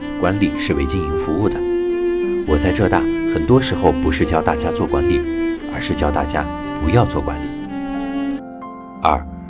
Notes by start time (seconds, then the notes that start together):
0.00 D4
0.72 G4
1.41 F4
2.46 D4
2.80 E4
3.49 C4
4.19 A#3
4.89 F4
5.24 E4
5.61 D4
7.69 C#4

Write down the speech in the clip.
管理是为经营服务的。我在浙大，很多时候不是教大家做管理，而是教大家不要做管理。二，